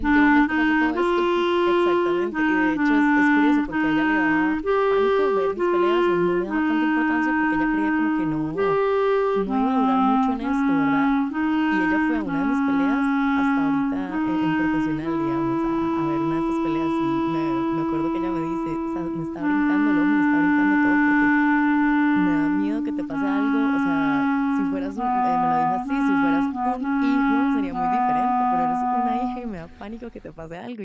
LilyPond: \new Staff \with { instrumentName = "clarinet" } { \time 4/4 \tempo 4 = 65 d'8 dis'8 f'4. dis'8 d'4 | dis'4 g'4 f'4 dis'4~ | dis'4~ dis'16 g'4 c'4 cis'8.~ | cis'16 dis'4 cis'2 dis'8.~ |
dis'16 e'2.~ e'8.~ | e'4 d'2.~ | d'4 cis'2 b4 | cis'8. b16 cis'4 b2 | }